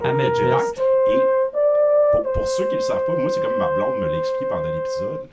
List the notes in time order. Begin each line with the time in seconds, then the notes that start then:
0.00 A#4
0.77 C5
1.53 D5
2.24 C5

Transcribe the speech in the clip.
rôle de Jedi, Best. et pour, pour ceux qui ne le savent pas, moi, c'est comme ma blonde me l'a expliqué pendant l'épisode.